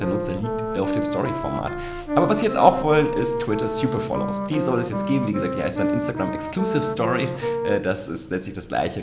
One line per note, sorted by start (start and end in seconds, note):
0.00 0.41 F3
0.41 0.80 A3
0.80 1.21 D4
1.23 1.64 E4
1.64 2.05 F4
2.06 2.46 D4
2.46 2.86 C4
2.86 3.48 A#3
3.48 4.10 A3
4.12 4.51 G3
4.51 4.90 F3
4.90 5.31 G3
5.32 5.73 C4
5.74 6.14 D4
6.14 6.55 D#4
6.56 6.97 A3
6.98 7.39 F3
7.40 7.81 A#3